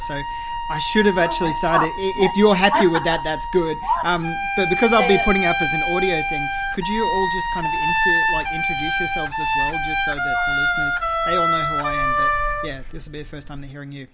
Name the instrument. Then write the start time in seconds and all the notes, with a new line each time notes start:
oboe
0.00 A#5
4.22 G5
6.81 A#5
7.62 A5
8.44 G5
9.31 A5
9.72 G5
10.16 F5
11.00 E5
11.83 D5